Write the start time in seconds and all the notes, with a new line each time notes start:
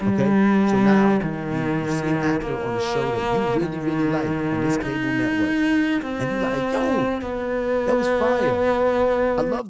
0.00 G3
1.22 D#3
2.41 A#3
3.61 D#3
4.81 D#4
6.02 C4
7.21 B3